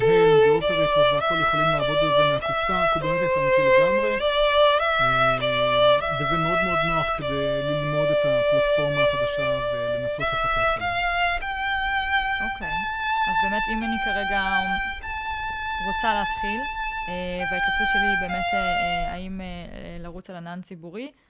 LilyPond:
\new Staff \with { instrumentName = "violin" } { \time 4/4 \tempo 4 = 100 a'4 d''4 e''4 d''4 | e''4 c''2 d''4 | e''4 d''4 e''2 | d''1~ |
d''4 e''4 f''4 g''4~ | g''4 a''2 g''4~ | g''4 a''2.~ | a''4 g''4. f''4. | }